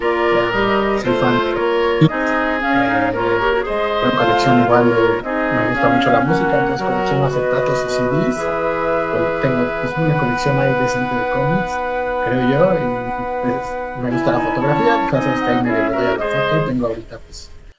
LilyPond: <<
  \new Staff \with { instrumentName = "flute" } { \time 4/4 \tempo 4 = 115 d''4 dis''4 c''4 cis''4 | dis''4 f''4 cis''4 dis''4 | f''4 cis''4 dis''4 f''4 | fis''2 dis''4. e''8~ |
e''2. fis''4~ | fis''1~ | fis''2. gis''4 | a''4 gis''8 fis''8 e''4 dis''4 | }
  \new Staff \with { instrumentName = "oboe" } { \time 4/4 ais'2 c''4 ais'4 | gis'2 ais'4 c''4~ | c''4 ais'4 gis'2 | fis'4 ais'4 b'2~ |
b'1~ | b'1~ | b'1 | cis''4 dis''4 gis'8 ais'8 c''4 | }
  \new Staff \with { instrumentName = "clarinet" } { \time 4/4 f'4 g'4 f'2 | dis'4 cis'8 dis'8 f'8 g'16 fis'16 gis'4 | f'2 dis'4 cis'4~ | cis'4 fis'2. |
gis'2. dis'4~ | dis'1~ | dis'2. e'4~ | e'4 dis'4 e'8 fis'8 gis'4 | }
  \new Staff \with { instrumentName = "bassoon" } { \time 4/4 ais4 g4 a4 ais4 | c'4 cis'4 ais4 gis4 | a4 ais4 c'4 cis'4 | ais4 fis4 b4 b,4 |
e2. b4~ | b1~ | b2. e'8 dis'8 | cis'4 c'4 cis'4 gis4 | }
>>